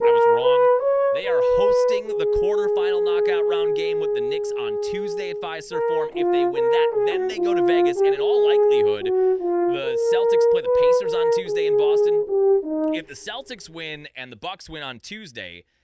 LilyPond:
\new Staff \with { instrumentName = "horn" } { \time 4/4 \tempo 4 = 147 ais'4 b'4 cis''4 b'4~ | b'4 gis'2.~ | gis'1~ | gis'2 ais'4 f'4 |
ais'4 gis'8 fis'8 f'4. g'8 | gis'2 fis'4 f'4 | ais'2 b'4 ais'4 | gis'2 g'4 dis'4 | }